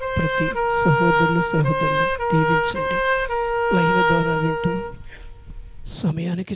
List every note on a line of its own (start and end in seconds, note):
0.00 0.54 C5
0.54 1.64 A#4
1.64 2.18 C5
2.18 2.73 A#4
2.74 3.28 C5
3.28 4.93 A#4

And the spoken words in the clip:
ప్రతి సహోదరులు సహోదరులను దీవించండి. లైన్ ద్వారా వింటూ సమయానికి